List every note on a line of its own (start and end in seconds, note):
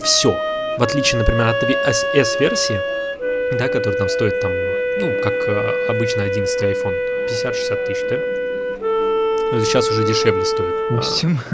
0.00 0.79 D#5
0.79 3.18 C#5
3.18 8.78 B4
8.80 11.20 A4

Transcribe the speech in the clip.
все. В отличие, например, от S-версии, да, которая там стоит там, ну, как э, обычно 11 iPhone, 50-60 тысяч, да? Ну, сейчас уже дешевле стоит. А, Допустим.